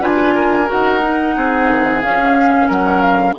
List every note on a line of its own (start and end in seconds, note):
0.00 0.69 D4
0.00 0.66 F4
0.00 0.34 B4
0.00 0.69 G#5
0.35 1.35 A#4
0.66 0.99 F#4
0.66 2.02 F#5
0.72 1.36 D#4
1.02 2.02 D#4
1.36 2.03 C4
1.36 2.67 G#4
2.02 3.33 C#4
2.02 2.69 C#4
2.02 2.68 F5
2.67 3.33 F#3
2.67 3.33 A#4
2.67 3.01 F#5
3.01 3.33 F5